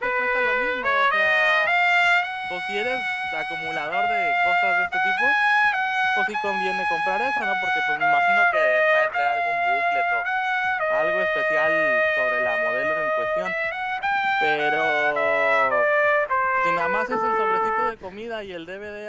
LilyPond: \new Staff \with { instrumentName = "trumpet" } { \time 4/4 \tempo 4 = 107 b'4. cis''8 dis''4 f''4 | fis''2. f''4~ | f''8. fis''8 gis''4 fis''4 gis''8.~ | gis''4~ gis''16 fis''4 f''4 dis''8.~ |
dis''16 f''2 fis''4 dis''8.~ | dis''1 | e''8 fis''8 g''4 fis''4 e''4 | d''4 c''4 b'8 a'4. | }